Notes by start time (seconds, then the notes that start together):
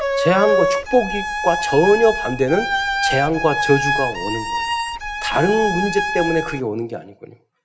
0.00 C#5
0.85 G#5
2.47 G5
3.33 G#5
4.14 A#5
5.00 G#5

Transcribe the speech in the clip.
재앙과 축복과 전혀 반대는 재앙과 저주가 오는 거예요. 다른 문제 때문에 그게 오는 게 아니군요.